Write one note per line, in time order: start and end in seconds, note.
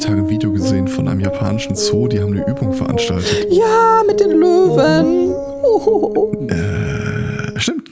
0.00 0.58 D#4
0.60 1.18 C4
1.21 1.75 C#4
1.75 2.33 G#3
2.37 2.63 C#4
2.63 2.92 C4
2.92 3.21 A#3
3.23 3.48 G#3
3.48 4.07 F#3
4.09 4.66 G#3
4.66 4.95 A#3
4.97 5.26 C4
5.27 5.85 C#4
5.85 7.59 G#3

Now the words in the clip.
Tage ein Video gesehen von einem japanischen Zoo, die haben eine Übung veranstaltet. Ja, mit den Löwen. Oh, Äh, stimmt,